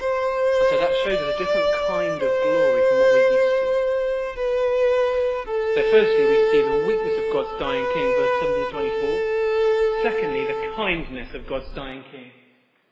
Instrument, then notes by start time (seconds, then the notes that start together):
violin
0.00 C5
1.10 D5
2.19 C5
4.36 B4
5.45 A4
7.63 B4
8.72 A4